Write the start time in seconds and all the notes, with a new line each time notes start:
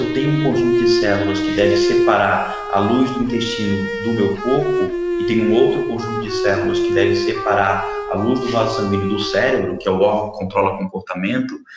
0.00 D#4
0.52 F4
1.05 D#4
1.60 F4
2.17 G#4
3.28 A#4
4.37 G#4
4.61 F#4
4.88 F4
5.99 G#4
6.28 F#4
6.54 F4
7.34 G4
7.64 G#4
8.17 G4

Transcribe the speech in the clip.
eu tenho um conjunto de células que deve separar a luz do intestino do meu corpo, e tem um outro conjunto de células que deve separar a luz do vaso sanguíneo do cérebro, que é o órgão que controla o comportamento,